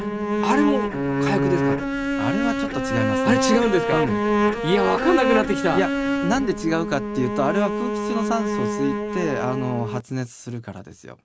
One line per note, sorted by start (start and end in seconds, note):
0.00 0.91 G#3
0.93 1.79 C#3
1.79 2.69 C#4
2.71 3.62 C4
3.62 4.07 A#3
4.07 4.53 G#3
4.53 4.98 A#3
4.98 5.44 C4
5.44 6.35 C#4
6.37 10.00 G#3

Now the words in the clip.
あれも火薬ですかね？あれはちょっと違いますあれね。違うんですか、うんいや分かんなくなってきたいやなんで違うかっていうとあれは空気中の酸素を吸ってあの発熱するからですよ。